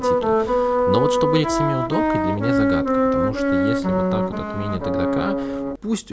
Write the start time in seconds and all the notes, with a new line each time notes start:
0.00 B3
0.21 A3
0.45 B3
1.42 E4
1.89 D#4
2.39 C#4
2.84 C4
3.33 C#4
3.83 F#3
4.30 G#3
4.78 C#3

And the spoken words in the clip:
титул. Но вот что будет с Эмил Док, для меня загадка, потому что если вот так вот отменят игрока, пусть,